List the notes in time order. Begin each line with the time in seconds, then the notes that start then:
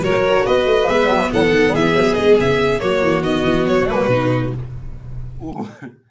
0.00 F#3 F#4 A#4 C#5
0.45 B3 B4 D#5
0.65 A3
0.88 G#3 B3 E5
1.09 F#3
1.32 E3 A4 F#5
1.49 D#3
1.74 E3 G#4 E5
1.95 F#3
2.14 G#3 D#5
2.40 C#3 E5
2.79 F#3 A#3 F#4 C#5
3.01 E3
3.21 D#3 B3 D#5
3.44 E3
3.65 F#3 C#5
3.88 A#3 B4
4.07 B2 D#4